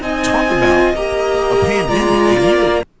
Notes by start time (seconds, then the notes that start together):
0.00 C4 D#4 D#5 G#5
0.48 F4
0.94 A#3 G4 A#5
1.88 G#3 F4 D5
2.38 A#3